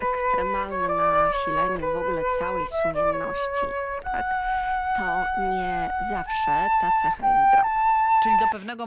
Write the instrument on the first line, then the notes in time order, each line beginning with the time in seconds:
flute
0.00 B4
0.69 C#5
0.88 D5
1.32 C#5
1.81 B4
2.70 E5
2.94 D5
3.12 C#5
4.03 F#5
6.26 A5
7.21 G5
7.63 A5